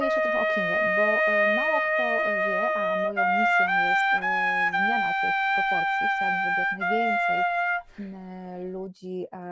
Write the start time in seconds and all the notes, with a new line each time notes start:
0.00 D#5
3.16 F5
3.68 G5
4.21 G#5
4.72 G5
6.79 F5